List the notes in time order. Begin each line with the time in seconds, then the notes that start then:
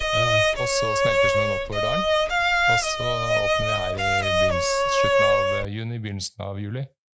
0.00 D#5
0.55 C#5
1.72 D#5
2.29 F5
2.82 D#5
3.98 F5
4.22 D#5
4.50 C#5